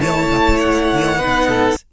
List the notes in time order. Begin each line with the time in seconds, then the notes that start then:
0.00 A3 E4 C#5 A5
0.59 F#5
1.16 B3 D#4 B4
1.48 A4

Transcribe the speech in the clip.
We all got buses. We all got trains.